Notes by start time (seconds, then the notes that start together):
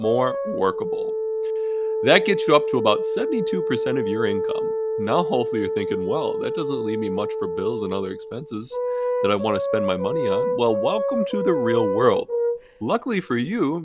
0.00 C#5
0.65 A4
8.70 B4
9.36 C#5
9.99 B4
10.65 C#5
11.29 B4
12.28 A#4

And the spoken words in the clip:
more workable. That gets you up to about 72% of your income. Now, hopefully, you're thinking, well, that doesn't leave me much for bills and other expenses that I want to spend my money on. Well, welcome to the real world. Luckily for you,